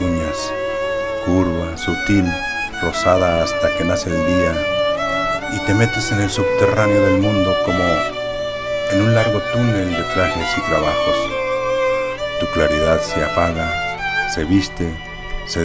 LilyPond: \new Staff \with { instrumentName = "violin" } { \time 4/4 \tempo 4 = 133 cis''1 | fis''4 gis''4 fis''8 e''8 d''4~ | d''4 cis''4 d''4 e''4 | fis''2 b'4 c''4 |
d''4 e''4 d''2~ | d''2 e''4 f''8 e''8 | d''4 c''2 d''4~ | d''4 e''4 f''4 g''4 | }